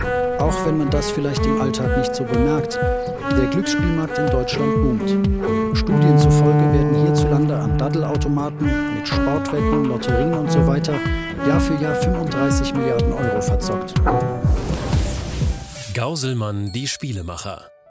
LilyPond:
\new Staff \with { instrumentName = "double bass" } { \time 4/4 \tempo 4 = 132 b4 fis4 gis4 a4 | b4 ais4 b4 cis'4 | d'4 b4 a4 g4 | a4 d2.~ |
d2. d'4 | cis'4 a4 b4 e4 | e'4 cis'4 b4 cis'4 | ais4 b4 fis4 b,4 | }